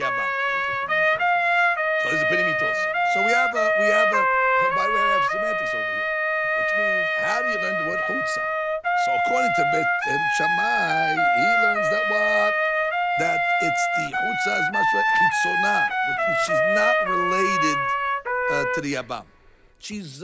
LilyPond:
\new Staff \with { instrumentName = "trumpet" } { \time 4/4 \tempo 4 = 102 cis''4. dis''8 f''4 dis''4~ | dis''4 f''4 dis''4 c''4 | cis''4 dis''2.~ | dis''2. f''4~ |
f''4 gis''4. g''8 f''4 | dis''2 f''2 | fis''4 a''4 gis''4 fis''8 e''8 | dis''4 cis''2 b'4 | }